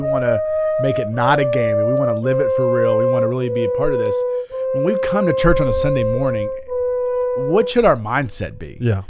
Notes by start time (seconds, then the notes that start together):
0.00 D#5
1.13 D5
2.23 C5
3.37 B4
4.50 C5
6.67 B4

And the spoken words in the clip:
want to make it not a game and we want to live it for real, we want to really be a part of this. When we come to church on a Sunday morning, what should our mindset be? Yeah.